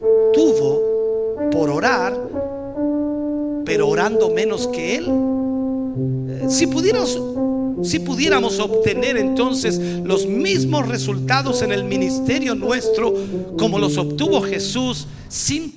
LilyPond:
\new Staff \with { instrumentName = "tuba" } { \time 4/4 \tempo 4 = 131 a2. d'4 | b4 cis'4 d'2 | gis4 a4 b4 c'4~ | c'4 c4 c'4 b4 |
c'4 f4 g4 a8 b8 | c'4 f4 g4 c4~ | c4 b4 c'4. b8 | a8 g8 fis8 e8 d4 g4 | }